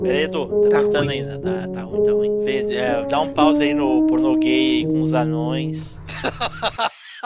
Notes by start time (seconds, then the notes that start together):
0.00 F#3
0.50 G#3
0.98 C#3
1.43 F#3
1.91 G#3
2.87 C#4
3.37 D4
3.84 D#4
4.80 D#3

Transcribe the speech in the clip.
Pera aí, Edu. Tá, Tá cortando ruim? ainda. Tá, tá ruim, tá ruim. Vê, é, dá um pause aí no pornô gay aí com os anões.